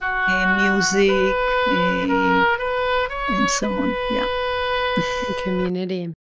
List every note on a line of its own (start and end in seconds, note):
0.00 1.04 F#4
1.07 2.08 B4
2.08 2.58 A#4
2.58 3.09 B4
3.09 3.61 C#5
3.62 5.69 B4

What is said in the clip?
mm. uh, music, uh, and so on. Yeah. Community.